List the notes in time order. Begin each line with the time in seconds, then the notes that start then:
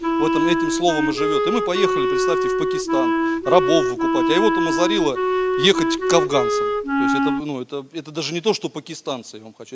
0.00 E4
0.84 D#4
1.14 G#4
1.71 F#4
2.84 E4
3.41 F#4
3.95 E4
5.12 F#4
5.70 E4
5.98 F#4
6.28 G#4
6.83 C#4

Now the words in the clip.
в этом, этим словом и живет. И мы поехали, представьте, в Пакистан, рабов выкупать. А его там озарило ехать к афганцам. То есть это, ну, это, это даже не то, что пакистанцы, я вам хочу.